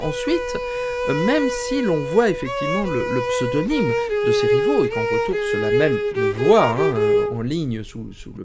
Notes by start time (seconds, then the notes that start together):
0.00 B4
2.44 C#5
2.84 B4
3.69 A#4
4.09 G#4
4.90 A#4
5.32 G#4
6.14 G4
6.37 G#4
6.55 A#4
6.76 G4
6.95 G#4